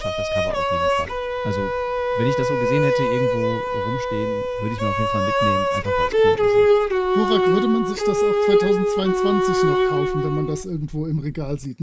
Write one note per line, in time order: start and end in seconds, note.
0.00 0.53 D#5
0.53 1.06 C#5
1.08 4.78 B4
4.78 5.84 C#5
5.84 6.11 B4
6.12 6.37 A4
6.37 6.90 G#4
6.90 7.96 F#4
7.98 9.04 G#4
9.04 10.63 F#4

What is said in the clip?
schafft das Cover auf jeden Fall. Also wenn ich das so gesehen hätte, irgendwo rumstehen, würde ich es mir auf jeden Fall mitnehmen, einfach weil es cool aussieht. Burak, würde man sich das auch 2022 noch kaufen, wenn man das irgendwo im Regal sieht?